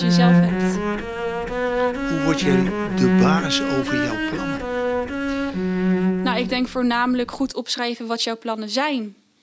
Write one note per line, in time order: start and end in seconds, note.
0.00 0.48 F3
0.51 0.74 F#3
0.74 0.98 G#3
0.99 1.47 A#3
1.47 1.95 B3
1.95 2.41 C#4
2.41 2.65 F#3
2.68 2.90 G#3
2.90 3.38 F#3
3.40 3.86 C#4
3.86 4.09 D4
4.09 4.33 D#4
4.35 4.59 C#4
4.59 5.07 B3
5.08 5.53 C#4
5.53 6.49 F#3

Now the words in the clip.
jezelf hebt. Hoe word jij de baas over jouw plannen? Nou, ik denk voornamelijk goed opschrijven wat jouw plannen zijn.